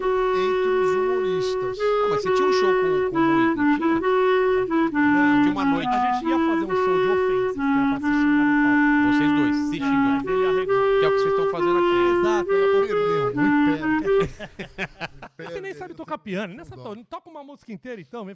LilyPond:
\new Staff \with { instrumentName = "clarinet" } { \time 4/4 \tempo 4 = 135 fis'1 | gis'4 fis'2 e'4 | d'8 e'8 fis'4. e'8 d'4~ | d'8 cis'8 b4 e'4 fis'4~ |
fis'4 cis'4 d'2~ | d'2 cis'4 fis'4 | g'2 f'2 | g'4 gis'4 d'4 dis'8 g'8 | }